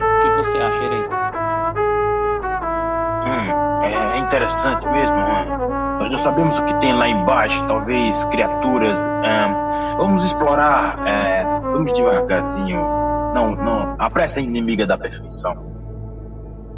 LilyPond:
\new Staff \with { instrumentName = "trombone" } { \time 4/4 \tempo 4 = 137 a'4 gis'4. fis'8 e'4 | gis'4. fis'8 e'2 | d'4 fis'4 e'4 d'4~ | d'8 cis'16 b16 cis'4 d'2~ |
d'4 cis'4 d'2~ | d'1~ | d'4 cis'4 d'8 c'8 b4 | cis'4 d'2 cis'4 | }